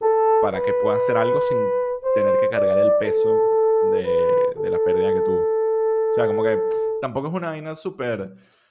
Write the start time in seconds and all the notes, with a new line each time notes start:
0.01 A4
0.52 B4
2.02 C5
2.53 D5
3.03 A4
4.03 B4
4.56 A4